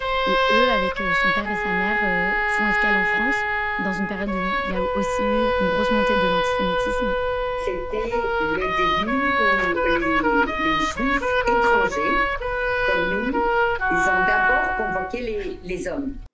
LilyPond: \new Staff \with { instrumentName = "oboe" } { \time 4/4 \tempo 4 = 126 c''2 cis''4 gis'4~ | gis'1~ | gis'4 cis''4 b'2~ | b'1~ |
b'4 ais'4 dis''4 cis''4~ | cis''8 b'8 cis''8 ais'8 dis''4 cis''8 b'8 | ais'4 cis''4 b'2 | ais'4 fis'2. | }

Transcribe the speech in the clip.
Et eux, avec euh, son père et sa mère, euh, font escale en France, dans une période où il y a aussi eu une grosse montée de l'antisémitisme. C'était le début où les, les Juifs étrangers, comme nous, ils ont d'abord convoqué les, les hommes.